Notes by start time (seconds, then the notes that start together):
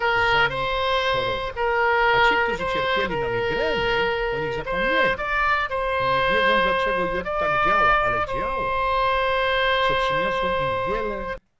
0.00 A#4
0.49 C5
1.56 A#4
2.58 C5
3.09 A#4
4.65 C5
5.17 D5
5.69 C5
7.24 D5
8.27 C5